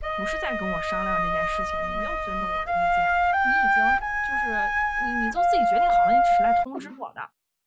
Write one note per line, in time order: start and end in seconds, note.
0.02 2.66 D#5
2.66 3.32 F5
3.32 3.99 G5
4.00 5.33 G#5
5.35 6.65 F5